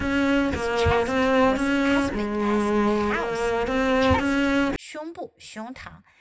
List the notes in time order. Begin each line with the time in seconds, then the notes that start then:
0.00 C#4
0.54 A#3
1.06 C4
1.56 C#4
2.13 G#3
3.15 A#3
3.67 C4
4.19 C#4